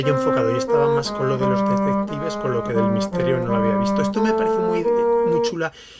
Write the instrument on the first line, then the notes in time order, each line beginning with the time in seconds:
bassoon
0.02 C4
0.67 A#3
1.04 G#3
1.38 G3
2.06 G#3
2.73 G3
3.12 F3
3.46 G3
4.13 A3
4.82 A#3